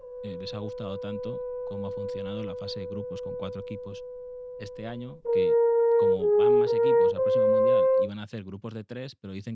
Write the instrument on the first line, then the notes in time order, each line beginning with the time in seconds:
horn
0.00 B4
5.25 A#4
6.19 G#4
6.66 A#4
7.16 C5